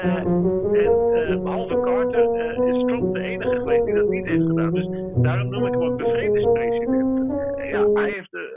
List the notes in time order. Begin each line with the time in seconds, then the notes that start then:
0.02 F#3
0.24 F3
0.42 F#3
0.63 G#3
0.85 A#3
1.26 F#3
1.70 B3
2.13 A#3
2.56 B3
3.00 F#3
3.44 B3
3.67 A#3
3.86 G#3
4.06 F#3
4.28 E3
4.71 F#3
5.15 B2
5.56 B3
6.02 A#3
6.21 G#3
6.43 A#3
6.86 C4
7.29 C#4
7.71 G#3